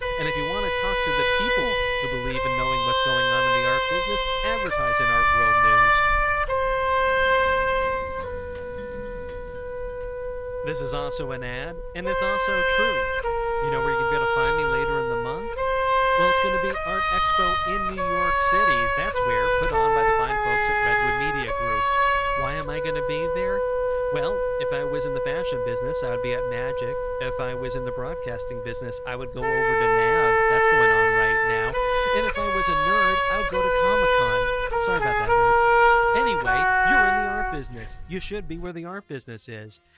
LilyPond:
\new Staff \with { instrumentName = "oboe" } { \time 4/4 \tempo 4 = 51 b'2 c''2 | d''4. c''4. b'4~ | b'2~ b'16 c''4 ais'8.~ | ais'4~ ais'16 c''4 dis''4 cis''8.~ |
cis''16 b'8 a'8 gis'4 cis''4 b'8.~ | b'1~ | b'4 a'2 b'8 cis''8~ | cis''8 b'4 ais'16 gis'16 ais'4 fis'4 | }